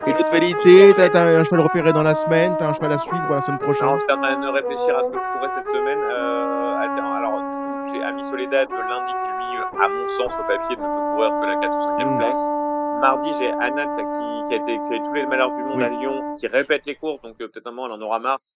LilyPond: \new Staff \with { instrumentName = "trombone" } { \time 4/4 \tempo 4 = 117 dis'4 gis'2 fis'8 e'8 | dis'4. e'8 fis'4 gis'4 | cis'4 b4 fis'4 gis'4 | cis'1~ |
cis'4 fis'2 g'4 | e'4 d'2.~ | d'1~ | d'1 | }